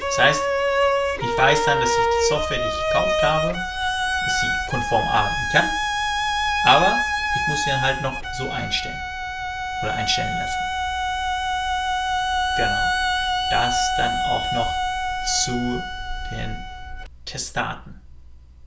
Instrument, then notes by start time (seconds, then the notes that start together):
violin
0.00 C#5
1.20 A#4
2.35 D#5
3.53 F#5
4.70 G#5
8.22 F#5